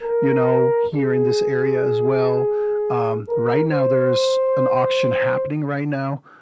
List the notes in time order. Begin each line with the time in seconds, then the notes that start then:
0.00 A#4
0.93 G#4
3.27 A#4
3.70 C5